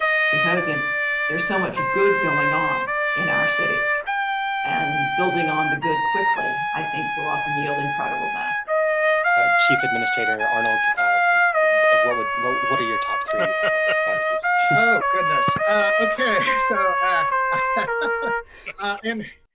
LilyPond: \new Staff \with { instrumentName = "trumpet" } { \time 4/4 \tempo 4 = 104 dis''4 d''2 c''4~ | c''4 d''2 g''4~ | g''2 ais''4 gis''4~ | gis''2. dis''4 |
f''4 fis''4 gis''4 f''4 | dis''4 cis''2 dis''4~ | dis''4 f''4 cis''4 dis''4 | cis''8 c''8 cis''4 c''4 ais'4 | }